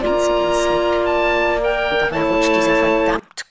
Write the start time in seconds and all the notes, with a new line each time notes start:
0.00 A#3 F4 D5 A#5
1.05 A5
1.59 A#4 G5
2.11 A3 E4 C#5 A5